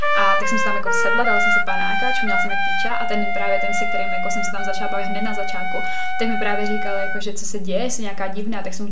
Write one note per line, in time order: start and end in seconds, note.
0.01 0.42 D5
0.42 0.83 C5
0.85 1.23 A#4
1.23 1.65 F5
1.66 2.26 G5
2.26 2.47 F5
2.49 2.90 G5
2.91 4.56 F5
4.56 7.22 F#5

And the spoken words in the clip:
A tak jsem se tam jako sedla, dala jsem si panáka, čuměla jsem jak píča a ten právě ten, se kterým jako jsem se tam začala bavit hned na začátku, tak mi právě říkal, jako, že co se děje, jestli nějaká divná, tak jsem mu